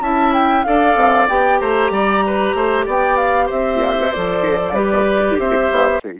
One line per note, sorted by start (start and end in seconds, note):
0.00 0.63 C#4
0.00 0.64 E4
0.00 0.65 E5
0.00 0.32 A5
0.33 0.63 G5
0.63 0.95 D4
0.63 1.27 A4
0.63 1.59 D5
0.63 1.27 F5
0.95 1.27 C4
1.28 1.60 B3
1.28 4.13 G4
1.28 1.59 G5
1.59 1.90 A3
1.59 1.91 C5
1.59 2.85 A#5
1.90 2.53 G3
1.90 2.24 D5
2.26 2.56 B4
2.54 2.85 A3
2.54 2.85 C5
2.85 3.49 B3
2.85 3.46 D5
2.85 3.16 G5
3.16 3.48 F5
3.46 4.14 C4
3.46 4.72 C5
3.46 4.12 E5
4.12 4.72 F3
4.12 4.75 A4
4.12 5.38 D5
4.72 5.35 G3
4.72 6.00 G4
4.72 5.37 B4
5.39 5.70 C4
5.39 6.00 C5
5.39 6.00 E5
5.71 6.00 B3